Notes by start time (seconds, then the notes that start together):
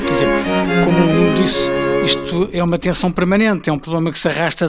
0.00 A#3 C#4 F4 C#5
0.23 G#3
0.43 F#3 A#4 D#5
0.66 F3 G#4 F5
0.87 F#3 A#4 D#5
1.09 G#3 C4 G#4
1.31 F#4
1.51 C#3 G#3 F4 C#5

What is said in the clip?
Quer dizer, como o Nuno disse, isto é uma tensão permanente, é um problema que se arrasta